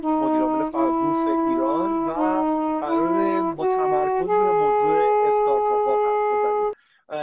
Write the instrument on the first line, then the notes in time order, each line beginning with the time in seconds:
saxophone
0.00 D#4
0.70 E4
2.12 D#4
2.83 E4
3.56 F#4
4.24 G#4